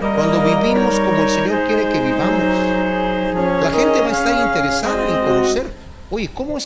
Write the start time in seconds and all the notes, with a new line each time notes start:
0.00 G3 A#3 A#4 D#5
0.74 D#4 C#5
1.48 G#3 G#4 C5
2.21 F#3
3.31 F3 C#4 C#5
3.71 D#3 D#5
4.06 C#3 F5
4.82 G#3 C4 D#5
5.21 F#4